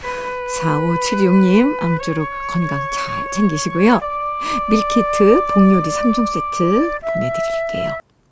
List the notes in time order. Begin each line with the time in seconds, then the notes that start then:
0.02 B4
1.99 C#5
4.00 D5
7.01 E5